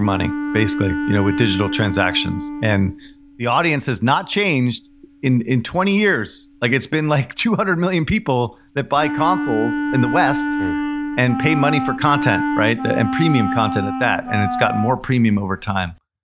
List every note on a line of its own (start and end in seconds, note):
0.00 2.96 D4
2.96 8.96 C#4
8.96 11.21 D4
11.24 11.99 C4
11.99 12.74 D4
12.74 14.23 C4
14.23 14.98 B3